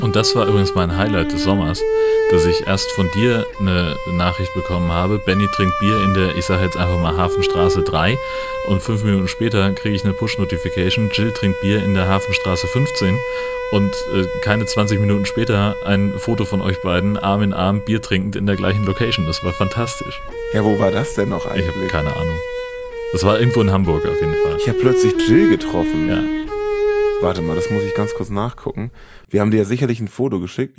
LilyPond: \new Staff \with { instrumentName = "viola" } { \time 4/4 \tempo 4 = 68 g'4 d'4 a'4 b'4 | c''2 d''4 c''4 | g'4 c''4 b'2~ | b'1~ |
b'1~ | b'4 cis''2 ais'4 | b'2 ais'4 gis'4 | fis'8 e'8 dis'4 gis'4 ais'4 | }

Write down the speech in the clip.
Und das war übrigens mein Highlight des Sommers, dass ich erst von dir eine Nachricht bekommen habe, Benny trinkt Bier in der, ich sage jetzt einfach mal Hafenstraße 3 und fünf Minuten später kriege ich eine Push-Notification, Jill trinkt Bier in der Hafenstraße 15 und äh, keine 20 Minuten später ein Foto von euch beiden Arm in Arm Bier trinkend in der gleichen Location. Das war fantastisch. Ja, wo war das denn noch Ich habe eigentlich? keine Ahnung. Das war irgendwo in Hamburg auf jeden Fall. Ich habe plötzlich Jill getroffen. Ja, Warte mal, das muss ich ganz kurz nachgucken. Wir haben dir ja sicherlich ein Foto geschickt.